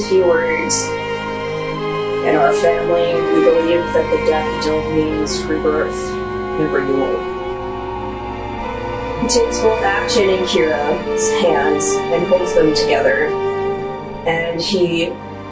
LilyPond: \new Staff \with { instrumentName = "violin" } { \time 4/4 \tempo 4 = 136 ais'1 | gis'2. g'4 | ais'2.~ ais'8 gis'8 | fis'1~ |
fis'2.~ fis'8 b'8~ | b'1~ | b'4 a'4 g'2 | a'2 g'2 | }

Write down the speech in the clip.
a few words. In our family, we believe that the daffodil means rebirth and renewal. He takes both Afton and Kira's hands and holds them together. And he